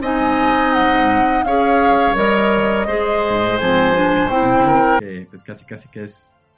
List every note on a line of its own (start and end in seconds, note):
0.00 1.43 C4
0.00 1.45 D#4
0.00 1.44 D#5
0.00 0.73 G#5
0.73 1.43 F#5
1.43 2.15 C#4
1.43 2.15 G#4
1.43 2.87 C#5
1.43 2.15 F5
2.15 2.87 G3
2.15 2.86 A#4
2.15 3.57 D#5
2.87 3.58 G#3
2.87 3.59 G#4
2.87 4.65 C5
3.57 4.29 F3
3.57 3.93 C4
3.57 4.29 G#5
3.93 4.29 D4
4.29 4.99 C4
4.29 4.99 E4
4.29 4.99 G5
4.66 4.99 A#4